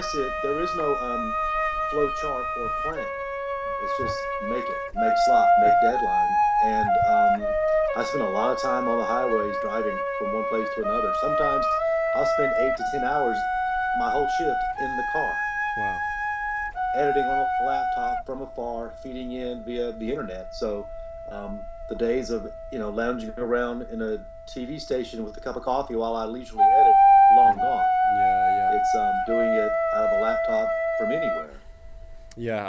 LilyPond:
\new Staff \with { instrumentName = "flute" } { \time 4/4 \tempo 4 = 61 dis''2. cis''4~ | cis''4 f''4 gis''4 f''8 dis''8 | cis''2. dis''4 | e''4 fis''2 gis''4~ |
gis''4 fis''4. e''4.~ | e''1~ | e''2. g''4 | fis''4.~ fis''16 e''2~ e''16 | }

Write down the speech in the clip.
sit, there is no um, flow chart or plan. It's just make it, make slot, make deadline. And um, I spend a lot of time on the highways driving from one place to another. Sometimes I'll spend eight to 10 hours, my whole shift in the car. Wow. Editing on a laptop from afar, feeding in via the internet. So um, the days of, you know, lounging around in a TV station with a cup of coffee while I leisurely edit long gone. Yeah, yeah. It's um, doing it out of a laptop from anywhere. Yeah,